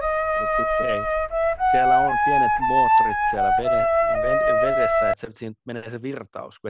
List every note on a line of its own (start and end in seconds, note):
0.00 1.28 D#5
1.30 1.55 E5
1.57 2.07 F#5
2.07 2.59 G#5
2.60 3.09 A5
3.09 3.34 G#5
3.35 3.61 F#5
3.63 4.14 E5
4.14 4.64 D#5
4.64 5.14 E5